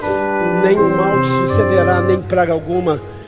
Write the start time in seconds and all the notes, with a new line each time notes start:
0.00 D4 G4 B4
0.06 G3
0.39 F3
0.76 E3 C4 C5
1.13 C3
1.48 G2 D5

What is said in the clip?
nenhum mal te sucederá, nem praga alguma